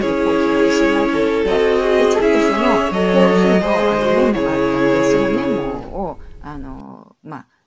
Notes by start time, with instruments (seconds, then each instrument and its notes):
0.00 cello C#4, viola E4, violin G#4 C#5
1.13 violin A4
1.45 cello C4, viola F#4, violin D#5
1.82 violin G#4
2.20 cello C#4, viola E4, violin E5
2.52 viola G#4, violin C#5
2.91 cello F#3, viola A4, violin D#5
3.61 cello G#3, viola G#4, violin C5
4.00 viola F#4
4.33 cello C#3, viola E4, violin G#4 C#5